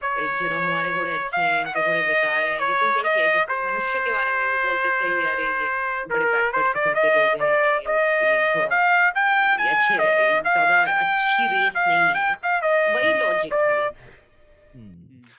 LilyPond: \new Staff \with { instrumentName = "trumpet" } { \time 4/4 \tempo 4 = 138 cis''2. f''8. fis''16 | dis''2 cis''4 dis''4 | c''1~ | c''2 ais'4 c''8 d''8 |
dis''4 d''4 dis''2 | f''4 g''4 gis''4 dis''4 | f''4 g''2 f''4 | g''8 f''8 dis''2 d''4 | }